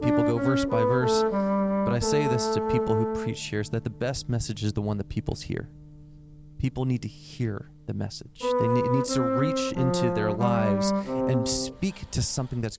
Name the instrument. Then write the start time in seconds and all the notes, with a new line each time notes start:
bassoon
0.00 D4
0.34 C#4
0.69 B3
1.00 A3
1.30 G3
2.00 A3
3.31 D3
8.40 B3
9.07 C4
9.75 F3
10.37 G3
11.03 C3